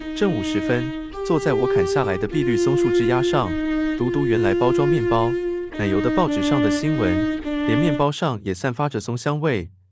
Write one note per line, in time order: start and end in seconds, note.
0.00 1.11 D#4
1.12 2.27 G4
2.30 3.43 F4
3.43 3.98 D#4
3.98 5.70 F4
5.73 6.27 D#4
6.27 6.82 D4
6.82 7.39 D#4
7.44 8.01 D4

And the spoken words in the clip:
正午时分，坐在我砍下来的碧绿松树枝丫上，读读原来包装面包、奶油的报纸上的新闻，连面包上也散发着松香味，